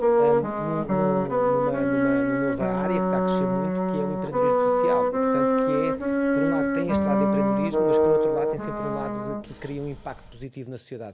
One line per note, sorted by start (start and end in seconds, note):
0.00 0.41 A#3
0.41 0.84 G#3
0.88 1.29 F#3
1.29 1.71 B3
1.71 2.57 C#4
2.59 4.30 F#3
4.31 5.11 B3
5.11 5.97 C4
5.99 6.85 C#4
6.88 7.70 G3
7.70 8.56 D#3
8.57 9.42 G#3